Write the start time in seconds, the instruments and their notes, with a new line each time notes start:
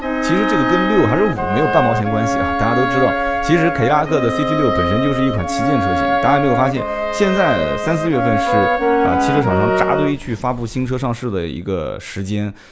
0.00 bassoon C4, clarinet D#4, oboe D#5, flute G#5
1.34 bassoon G#3, clarinet G#4, oboe C5, flute F#5
2.03 bassoon C#4, oboe C#5, flute F5
4.04 bassoon C4, oboe D#5, flute D#5
5.37 bassoon C#4, oboe C#5, flute F5
6.74 bassoon G#3, oboe C5, flute D#5
8.08 bassoon C#4, oboe C#5, flute F5
8.44 bassoon B3
8.76 bassoon A#3, clarinet C#4, flute F#5
9.09 bassoon G#3, oboe B4
9.42 bassoon F#3, clarinet F#4, oboe A#4, flute D#5